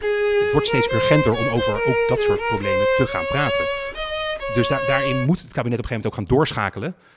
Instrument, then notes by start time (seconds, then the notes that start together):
violin
0.01 G#4
0.66 A#4
0.88 C5
1.33 C#5
1.57 C5
1.74 A#4
2.16 G#4
2.38 A#4
2.62 C5
3.06 C#5
3.94 D#5
4.39 C#5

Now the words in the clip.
het wordt steeds urgenter om over ook dat soort problemen te gaan praten. Dus daar daarin moet het kabinet op een gegeven moment ook gaan doorschakelen